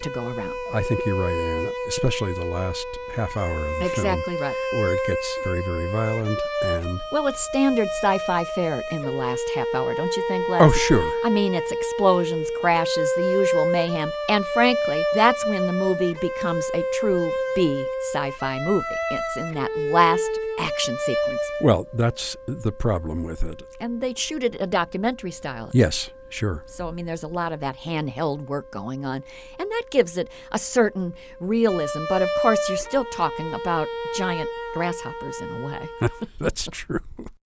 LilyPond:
\new Staff \with { instrumentName = "violin" } { \time 4/4 \tempo 4 = 53 b'2. c''4~ | c''4. d''8 dis''2 | ais'2.~ ais'16 c''8.~ | c''16 d''2 c''4.~ c''16~ |
c''16 e''4 a'4 d''4 c''8.~ | c''1~ | c''1 | d''4 ais'2. | }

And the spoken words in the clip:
to go around. I think you're right, Anne, especially the last half hour of the film, exactly right. where it gets very, very violent and Well, it's standard sci fi fare in the last half hour, don't you think, Les? oh, sure, I mean, it's explosions, crashes, the usual mayhem. And frankly, that's when the movie becomes a true B sci fi movie. It's in that last action sequence. well, that's the problem with it. And they shoot it a documentary style. Yes, sure. So, I mean, there's a lot of that handheld work going on. And that gives it a certain realism. But of course, you're still talking about giant grasshoppers in a way. That's true.